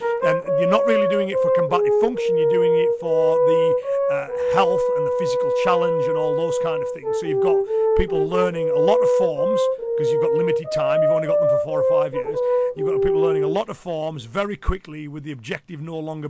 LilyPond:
\new Staff \with { instrumentName = "horn" } { \time 4/4 \tempo 4 = 141 ais'8 c''8 cis''2 c''4 | gis'4 ais'2 b'4~ | b'4 cis''4 b'2~ | b'1~ |
b'8 a'8 g'4 a'4 g'8 a'8 | b'2 c''4 ais'4~ | ais'4 dis''4. d''4 c''8~ | c''8 b'16 a'16 b'4 g'2 | }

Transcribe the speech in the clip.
and you're not really doing it for combative function. You're doing it for the uh, health and the physical challenge and all those kind of things. So you've got people learning a lot of forms because you've got limited time. You've only got them for four or five years. You've got people learning a lot of forms very quickly with the objective no longer